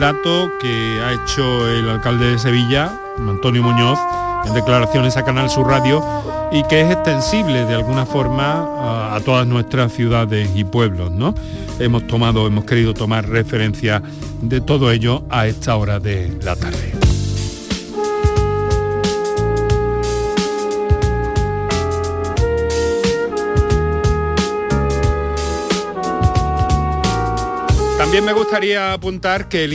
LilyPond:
\new Staff \with { instrumentName = "trombone" } { \time 4/4 \tempo 4 = 67 g'1 | f'4 dis'4 d'4 dis'4~ | dis'4 d'4 dis'2~ | dis'1~ |
dis'1 | gis'1~ | gis'4 ais'4 gis'2~ | gis'4 fis'2 gis'4 | }